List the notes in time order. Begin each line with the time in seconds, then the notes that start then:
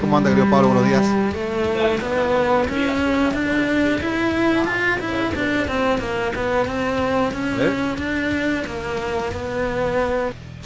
0.00 G3
1.33 A3
2.01 B3
2.68 C#4
3.33 D4
4.00 E4
4.65 F4
5.00 E4
5.35 D4
5.67 C4
5.99 A#3
6.35 B3
6.66 C4
7.32 C#4
7.98 D4
8.66 A#3
9.32 B3